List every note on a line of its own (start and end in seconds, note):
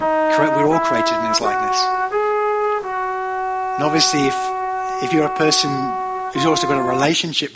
0.00 0.70 D#4
0.71 1.41 E4
1.43 2.11 F#4
2.11 2.81 G#4
2.82 6.35 F#4
6.35 7.05 F4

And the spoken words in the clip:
We're all created in His likeness. And obviously, if if you're a person who's also got a relationship